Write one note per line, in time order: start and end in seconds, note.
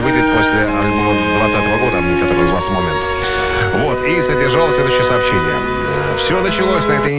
0.00 0.62 D#4
0.00 1.90 D#4
0.00 0.65 A#4
0.00 0.66 G5
0.62 1.91 G#3
0.62 1.94 C5
0.62 2.58 G#5
1.90 2.56 C#4
1.90 2.55 F4
1.90 3.87 C#5
2.57 3.85 A#3
2.57 6.44 F#4
2.57 3.21 A#5
3.21 3.86 F#5
3.85 5.79 B3
3.85 7.08 B4
3.85 6.45 D#5
5.83 6.46 A#3
6.45 7.08 G#3
6.45 7.08 G#4
6.45 7.08 E5